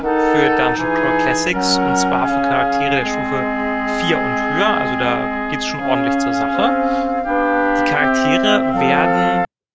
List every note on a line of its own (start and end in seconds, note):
0.00 0.74 D#3
0.00 1.49 D#4
0.00 0.78 A4
0.00 0.75 F#5
0.76 1.51 E3
0.76 1.52 G#4
0.76 1.50 G#5
1.49 2.26 F#3
1.49 2.97 C#4
1.49 2.22 A#4
1.49 2.27 F#5
2.22 2.99 C#3
2.22 7.22 G#4
2.22 3.01 F5
2.99 5.76 G#3
2.99 5.78 C4
2.99 5.77 D#5
5.76 6.50 C#3
5.76 7.23 C#4
5.76 7.99 F5
6.52 7.26 C4
7.23 7.99 B3
7.23 7.97 D4
7.23 8.72 G4
7.97 9.45 C4
7.97 8.73 C4
7.97 8.71 E5
8.71 9.45 F3
8.71 9.45 A4
8.71 9.45 F5